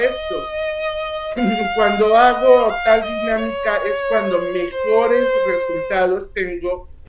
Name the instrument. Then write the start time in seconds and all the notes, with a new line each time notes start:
violin
0.00 D#5
1.37 F5
2.03 D#5
2.69 F5
3.01 D#5
3.37 C#5
4.71 C5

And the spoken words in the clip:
estos. Cuando hago tal dinámica es cuando mejores resultados tengo